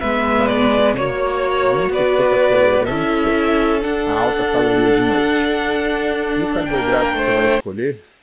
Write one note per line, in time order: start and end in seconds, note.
0.00 0.96 G#3
0.00 0.96 B3
0.00 0.95 B4
0.00 0.47 E5
0.47 0.94 D5
0.96 1.89 A#3
0.96 2.87 F#4
0.96 1.91 C#5
0.96 1.92 C#5
1.89 2.85 B3
1.89 2.85 B4
1.89 2.84 D5
2.84 3.84 C#4
2.84 3.80 E4
2.84 6.66 A4
2.84 3.80 E5
3.80 7.61 D4
3.80 6.69 D4
3.80 6.64 F#5
6.64 7.13 A#3
6.64 7.60 G5
6.71 7.16 A#4
7.13 7.60 A3
7.13 7.61 C5